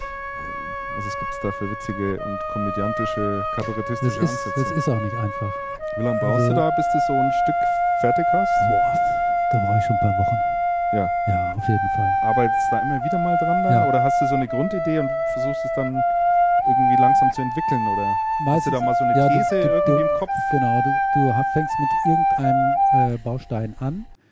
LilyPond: \new Staff \with { instrumentName = "flute" } { \time 4/4 \tempo 4 = 83 cis''2. dis''4~ | dis''4 cis''2. | dis''4 f''2.~ | f''1 |
g''2 f''2 | e''2 f''4 g''4 | a''2 f''4 d''4 | g''2 a''8 g''8 f''8 g''8 | }